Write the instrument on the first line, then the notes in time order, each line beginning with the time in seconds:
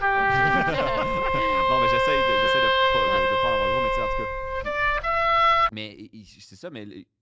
oboe
0.00 G4
0.74 C5
4.64 D5
5.03 E5